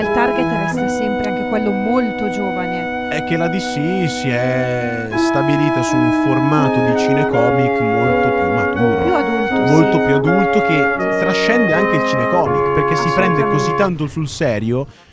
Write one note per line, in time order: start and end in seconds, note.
0.00 0.35 G#3
0.00 0.73 E4
0.00 6.59 B4
0.00 0.73 G#5
0.35 0.71 E3
0.71 5.10 B3
0.71 5.10 D#4
0.71 5.10 F#5
5.10 6.57 E4
5.10 5.86 E4
5.10 6.93 G#5
5.86 6.55 D#4
6.55 7.29 C4
6.55 7.31 D#4
6.55 8.79 G#4
6.94 7.31 F#5
7.30 8.03 C#4
7.30 9.50 C#4
7.30 8.75 F5
8.05 8.77 B3
8.75 9.49 A#3
8.75 9.51 A#4
8.75 10.21 F#5
9.49 10.22 C4
9.49 10.23 D#4
9.49 10.97 G#4
10.24 10.96 C#4
10.24 11.71 C#4
10.24 10.98 F5
10.96 11.69 F#3
10.96 11.71 A#4
10.96 12.45 D#5
11.70 12.43 G#3
11.70 12.44 C4
11.70 13.91 G#4
12.44 13.91 C#3
12.44 13.91 F4
12.44 13.91 C#5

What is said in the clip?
il target resta sempre anche quello molto giovane. È che la DC si è stabilita su un formato di cinecomic molto più maturo. Più adulto, molto sì. più adulto che Sì, sì. trascende anche il cinecomic perché si prende così tanto sul serio